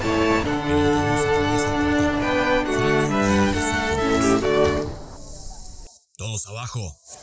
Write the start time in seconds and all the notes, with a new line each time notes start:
0.00 A3 E4 C#5 A5
0.43 D3 D4 A4 F#5
1.75 D4
2.19 B3 B4 G5
2.64 A3 F#4 F#5
3.08 G3 B4 E5
3.29 F#5
3.45 G5
3.52 A3 A4 F#5
3.97 A2 C#4 E5
4.21 G4
4.41 D3 A3 F#4 D5